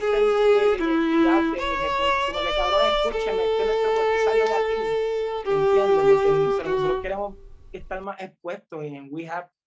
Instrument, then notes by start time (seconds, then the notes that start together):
violin
0.00 G#4
0.79 E4
1.58 C#5
2.33 D5
3.12 A4
5.44 G4
6.65 F#4